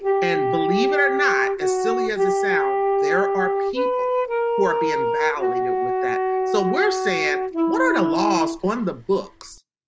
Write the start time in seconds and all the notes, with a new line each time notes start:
0.00 G4
1.56 F#4
2.14 G4
3.74 B4
4.27 A#4
5.36 F#4
7.50 E4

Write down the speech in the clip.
And believe it or not, as silly as it sounds, there are people who are being violated with that. So we're saying, what are the laws on the books